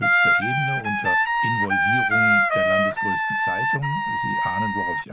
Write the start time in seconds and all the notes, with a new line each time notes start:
0.01 F5
0.41 G5
0.84 G#5
1.05 A5
1.26 A#5
1.69 G5
2.10 F5
2.50 D#5
2.96 A5
3.81 A#5